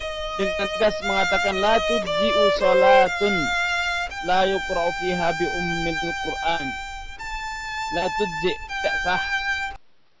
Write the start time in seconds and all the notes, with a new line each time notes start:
0.00 D#5
1.01 F5
1.52 D#5
2.05 D5
2.59 C5
3.06 F5
4.10 G5
7.18 A5
8.68 G5